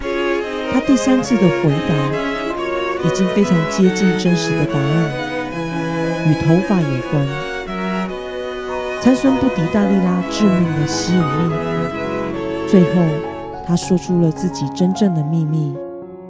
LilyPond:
<<
  \new Staff \with { instrumentName = "violin" } { \time 4/4 \tempo 4 = 141 cis''4 dis''2 cis''4 | dis''4 e''4 cis''4 dis''4 | e''4 fis''4 gis''4 fis''4~ | fis''4 gis''2.~ |
gis''4 fis''4 e''4 dis''4~ | dis''1 | e''4 fis''2 e''4~ | e''4 cis''2. | }
  \new Staff \with { instrumentName = "violin" } { \time 4/4 gis'4. ais'8 c''4 ais'4 | gis'2 cis''4 b'4~ | b'4 a'4 gis'4 cis''4 | b'1 |
cis''2 ais'4 b'4~ | b'1~ | b'2~ b'8 a'8 gis'4 | b'4 a'2. | }
  \new Staff \with { instrumentName = "viola" } { \time 4/4 f'4 dis'4 gis'4 f'4 | dis'4 cis'8 dis'16 e'16 fis'2 | b8 cis'8 dis'4 e'2 | dis'4 e'2.~ |
e'4 fis'2.~ | fis'1 | e'2 dis'4 b4 | e'1 | }
  \new Staff \with { instrumentName = "cello" } { \time 4/4 cis'4 c'4 gis4 ais4 | c'4 cis'4 ais4 b8 a8 | gis4 fis4 e4 a4 | b4 e2 e'8 dis'8 |
cis'8 b8 ais4 fis4 b4~ | b1 | gis8 e8 b4 b,4 e4 | gis4 a2. | }
>>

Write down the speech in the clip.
他第三次的回答已经非常接近真实的答案，与头发有关。参孙不敌大利拉致命的吸引力，最后他说出了自己真正的秘密，